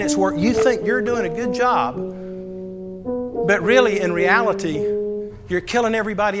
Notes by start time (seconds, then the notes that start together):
0.00 D4
0.52 A3
0.81 G#3
1.12 A#3
1.40 B3
1.94 F#3
3.05 B3
3.35 A#3
3.61 G#3
4.15 G3
4.72 G#3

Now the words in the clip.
its work. You think you're doing a good job, but really, in reality, you're killing everybody